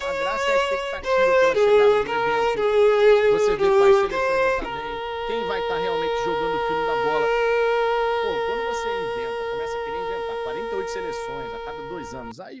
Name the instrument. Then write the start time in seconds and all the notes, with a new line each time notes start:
violin
0.00 C#5
1.04 C5
1.54 G#4
2.07 A#4
2.56 G#4
3.58 G4
4.10 C5
4.64 A#4